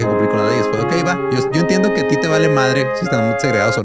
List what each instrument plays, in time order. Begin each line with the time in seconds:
0.00 tuba G#3, trombone C4, horn D#4, trumpet G#4
0.76 tuba C#3, trombone C#4, horn F4
1.16 horn G4
1.51 tuba C4, trombone D#4, horn G#4, trumpet D#5
2.27 tuba G#3, trombone G#4, horn C5
3.03 tuba C#4, horn C#5, trumpet F5
3.42 horn C5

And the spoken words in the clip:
que cumplir con las leyes. Fue, ok, va, yo, yo entiendo que a ti te vale madre si están segregados o